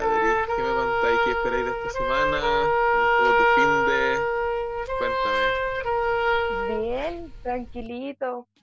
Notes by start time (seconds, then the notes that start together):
0.00 A4
0.47 A#4
1.93 C5
2.41 A#4
4.87 C5
5.84 A#4